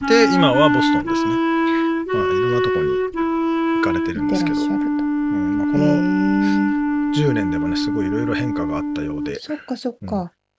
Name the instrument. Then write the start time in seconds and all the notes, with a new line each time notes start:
clarinet
0.01 C#4
0.51 D4
1.03 E4
2.05 F#4
3.13 E4
4.13 D4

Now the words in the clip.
で今はボストンですねまあいろんなとこに行かれてるん見てらっですけどしゃると。うんまあ、こへのえ。10年でもねすごいいろいろ変化があったようでそっかそっか。